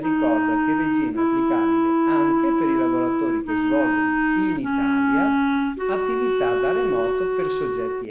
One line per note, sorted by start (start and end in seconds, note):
0.00 1.13 D#4
1.13 3.44 E4
3.44 4.59 D#4
4.60 5.76 C#4
5.76 8.05 F#4